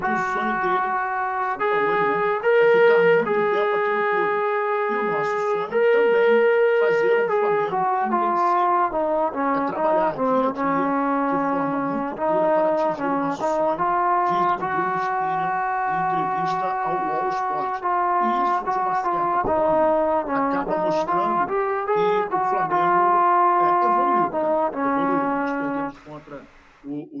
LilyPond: \new Staff \with { instrumentName = "trombone" } { \time 4/4 \tempo 4 = 74 fis'2 gis'4 ais'4 | gis'2. ais'4~ | ais'4 gis'8 fis'8 f'4 dis'8 cis'8 | dis'8 c'8 cis'2 dis'4 |
cis'8 dis'8 f'4 fis'2~ | fis'2 f'4 fis'8 f'8 | dis'4 cis'8 dis'8 f'8 g'8 gis'8 fis'8 | f'2 dis'8 cis'4. | }